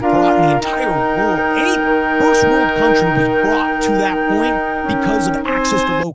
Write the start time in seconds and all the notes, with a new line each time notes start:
0.00 D4 F4 A#4 F5
0.60 D#4 G5
1.83 D#3
4.26 D#4
4.83 C#4
5.44 C4 C5 G#5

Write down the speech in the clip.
brought in the entire world. Any first world country was brought to that point because of access to low